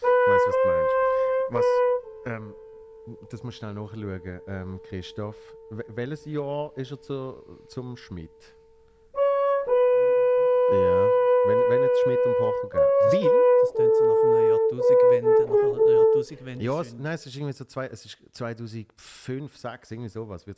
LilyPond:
\new Staff \with { instrumentName = "horn" } { \time 4/4 \tempo 4 = 118 b'4 c''2 b'4 | a'1~ | a'1~ | a'1~ |
a'2 cis''4 b'4~ | b'1~ | b'4 cis''4 b'4 a'4~ | a'4 b'4 a'8 gis'8 a'4 | }